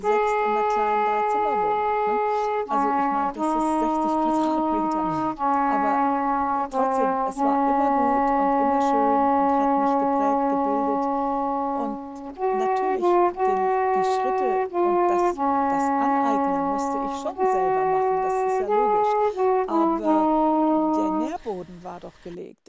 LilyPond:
\new Staff \with { instrumentName = "saxophone" } { \time 4/4 \tempo 4 = 90 gis'1 | cis'4 dis'2. | cis'2 c'4 cis'4~ | cis'1~ |
cis'2~ cis'8 fis'4 f'8 | fis'2 f'4 cis'4~ | cis'2 fis'2 | gis'4 fis'8 e'8 dis'2 | }